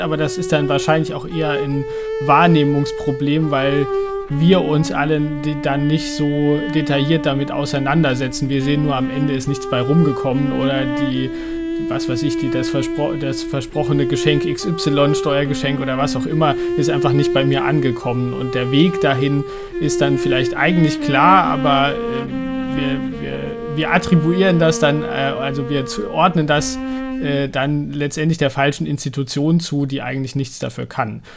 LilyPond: \new Staff \with { instrumentName = "viola" } { \time 4/4 \tempo 4 = 70 fis'4. gis'8 a'2 | g'4 cis'4 d'2~ | d'2 c'4 g'4 | c'8 d'8 e'2. |
f'4 g'4 c'4 f'4~ | f'4 g'2 f'4 | dis'8 d'8 c'8 ais8 c'4 ais4~ | ais2. c'4 | }